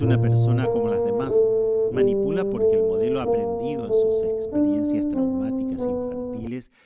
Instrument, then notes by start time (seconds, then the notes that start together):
tuba
0.00 A#2
0.62 A#3
1.28 A3
1.94 G3
2.57 A3
3.24 A#3
3.88 A3
4.52 D4
5.14 C4
5.78 B3